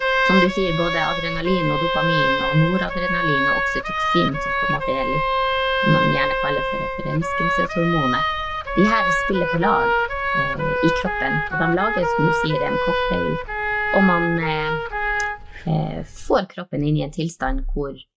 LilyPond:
\new Staff \with { instrumentName = "oboe" } { \time 4/4 \tempo 4 = 125 c''4 cis''2 c''4~ | c''2 cis''2 | dis''4 cis''4 c''2~ | c''2. cis''4 |
dis''2 cis''4. b'8 | ais'4 cis''4 b'4 gis'4 | fis'8 gis'8 ais'4 b'2 | gis'2 ais'4 gis'4 | }